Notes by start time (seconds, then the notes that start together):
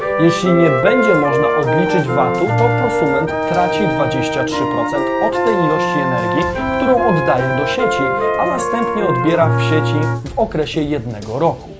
0.00 G3 G4 B4 D5
0.43 C4 C5 E5
0.62 A#3
0.82 A3 F4 F5
1.23 A#3 A#4 D5
1.64 D#3 D#4 G5
1.88 D4
2.05 F3 C4 A4 F5
2.45 A#2 D4 A#4
2.87 A#3
3.26 D#4 G5
3.70 D#3
4.10 D#4
4.51 D4 F4 A#5
4.91 E4 G4 C5
5.32 F4 A5
5.73 F3
6.54 C4 E4 G5
6.96 F4 G#5
7.36 C4 E4 G5
7.57 A#3
7.77 A3 F4 F5
7.98 G3
8.17 A3 D#5
8.39 F3
8.56 A#3 C#5
8.79 A#4
8.99 F3 C5
9.20 A4
9.32 D#4
9.38 A#2 C#4 F4 A#4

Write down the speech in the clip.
Jeśli nie będzie można odliczyć VAT-u, to prosument traci 23% od tej ilości energii, którą oddaje do sieci, a następnie odbiera w sieci w okresie jednego roku.